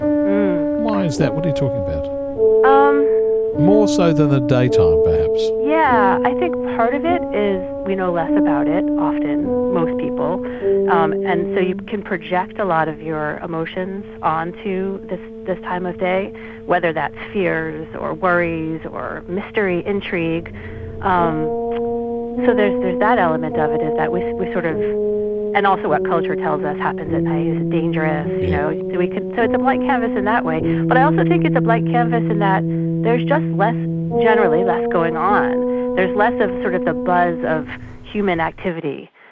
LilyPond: \new Staff \with { instrumentName = "tuba" } { \time 4/4 \tempo 4 = 51 d'4 cis'4 a4 d'4 | a4 b4 cis'4 d'4 | b4 g4 a2~ | a1~ |
a2 ais4 b4 | ais4 gis4 fis4 e4 | fis4 b4 e2~ | e4 ais4 b2 | }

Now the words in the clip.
Mm. Why is that? What are you talking about? Um, More so than the daytime, perhaps. Yeah, I think part of it is we know less about it often, most people. Um, and so you can project a lot of your emotions onto this this time of day, whether that's fears or worries or mystery, intrigue. Um, so there's there's that element of it is that we we sort of and also what culture tells us happens at night. Is it dangerous? You know, so we could. So it's a blank canvas in that way. But I also think it's a blank canvas in that there's just less, generally less going on. There's less of sort of the buzz of human activity,